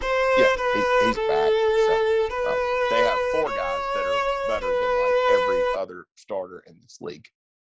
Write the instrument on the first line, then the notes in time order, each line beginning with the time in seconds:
violin
0.01 C5
0.57 B4
1.15 A4
2.29 B4
3.47 C#5
4.61 B4